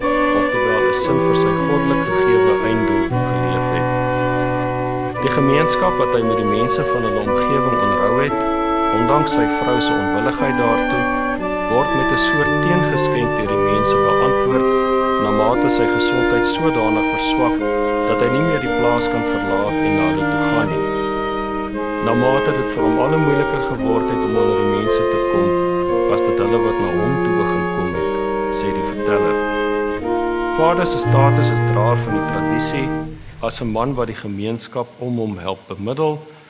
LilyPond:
<<
  \new Staff \with { instrumentName = "oboe" } { \time 4/4 \tempo 4 = 58 d''4 cis''2 b'4~ | b'4 d''4 cis''4 d''4 | e''4 fis''4 g''4 a''4~ | a''4 d''4 dis''4 f''4 |
g''4 f''2 g''8 f''8 | dis''4 c''4 ais'4 dis''4~ | dis''4 cis''2. | c''4 ais'4 gis'4 g'4 | }
  \new Staff \with { instrumentName = "saxophone" } { \time 4/4 cis''8 b'4. ais'4 fis'4~ | fis'4 b'4 cis''4 b'4 | a'2 b'8 cis''8 d''4~ | d''8 c''16 d''16 b'4 c''4 ais'4~ |
ais'4 c''4 ais'2~ | ais'4 gis'4 g'4 a'8 ais'8 | c''4. ais'8 gis'4 ais'4 | gis'4 f'2 dis'4 | }
  \new Staff \with { instrumentName = "viola" } { \time 4/4 d'8 fis'8 g'8 cis'8 fis'8 e'8 d'4~ | d'4 fis'2. | e'4 d'2~ d'8 e'8 | fis'4 g'2 f'4 |
dis'2 d'4 dis'8 d'8 | dis'2. fis'4 | f'2. dis'4~ | dis'2 d'8 ais4. | }
  \new Staff \with { instrumentName = "tuba" } { \time 4/4 b4 e4 fis4 b,4~ | b,4 b4 ais4 b4 | cis'4 d'4 b4 fis4 | d4 g4 c'4 d'4 |
dis'4 gis4 ais4 dis4 | g4 gis4 dis'8 cis'8 c'8 ais8 | a8 f8 ais4 f4 g4 | gis4 ais4 ais,4 dis4 | }
>>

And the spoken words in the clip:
oftewel 'n sin vir sy goddelik gegeewe einddoel geleef het. Die gemeenskap wat hy met die mense van hulle omgewing onrou het, ondanks sy vrou se onwilligheid daartoe, word met 'n soort teengeskenk deur die mense beantwoord na mate sy gesondheid sodanig verswak dat hy nie meer die plaas kan verlaat en na hulle toe gaan nie. Na mate dit vir hom al hoe moeiliker geword het om onder die mense te kom, was dit hulle wat na hom toe begin kom het, sê die verteller. Vader se status as draer van die tradisie, as 'n man wat die gemeenskap om hom help bemiddel,